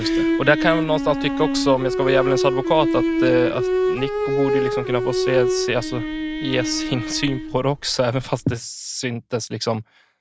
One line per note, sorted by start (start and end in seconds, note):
0.00 0.41 E4
0.41 0.86 D#4
0.86 1.74 C#4
1.76 2.64 F#4
2.64 3.52 E4
3.54 3.97 F#4
3.97 4.84 G#4
4.84 5.73 F#4
5.77 7.53 D#4